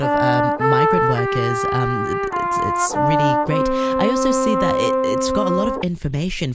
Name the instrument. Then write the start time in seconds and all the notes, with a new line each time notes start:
trombone
0.01 D4
0.59 A4
1.15 G4
2.31 F4
2.93 D4
3.48 C4